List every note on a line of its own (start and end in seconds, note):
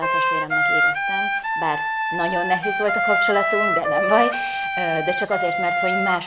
0.01 0.49 C5
0.49 0.94 F5
0.94 1.42 G5
1.43 2.62 A5
2.62 2.86 G5
2.87 3.33 F5
3.33 3.81 E5
3.83 4.31 D5
4.31 5.27 G5
5.30 6.20 F5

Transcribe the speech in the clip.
a testvéremnek éreztem, bár nagyon nehéz volt a kapcsolatunk, de nem baj, de csak azért, mert hogy más